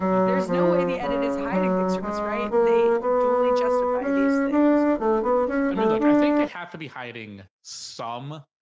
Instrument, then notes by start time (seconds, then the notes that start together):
bassoon
0.00 F#3
0.47 F3
1.01 C#3
1.50 F#3
2.01 G#3
2.50 A#3
3.00 B3
4.00 C#4
4.50 D4
4.99 A3
5.22 B3
5.47 C#4
5.75 A3
5.98 D4